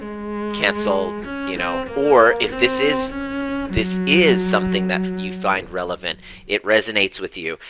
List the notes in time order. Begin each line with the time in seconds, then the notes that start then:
0.00 G#3
1.24 C#4
1.57 C4
1.86 A#3
2.51 C4
3.10 C#4
3.69 F#3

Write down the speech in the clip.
cancel, you know, or if this is this is something that you find relevant. It resonates with you.